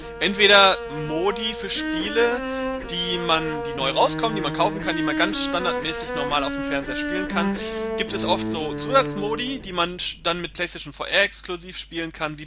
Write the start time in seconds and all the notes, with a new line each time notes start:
0.00 A#3
1.76 D#4
2.06 D4
2.29 C4
2.82 A#3
3.80 D#3
4.82 D#4
5.32 C#4
5.58 B3
5.83 A#3
6.06 B3
6.33 C#4
6.85 D4
7.30 G3
7.57 A3
8.09 A2
8.59 D3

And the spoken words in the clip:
Entweder Modi für Spiele, die man, die neu rauskommen, die man kaufen kann, die man ganz standardmäßig normal auf dem Fernseher spielen kann, gibt es oft so Zusatzmodi, die man dann mit PlayStation VR exklusiv spielen kann, wie